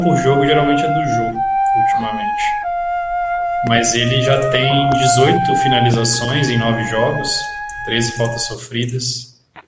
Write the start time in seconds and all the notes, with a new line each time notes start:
0.00 F5
1.32 G5
1.99 G#5
2.63 F5
3.97 D#5
4.62 F5
5.25 G5
5.94 G#5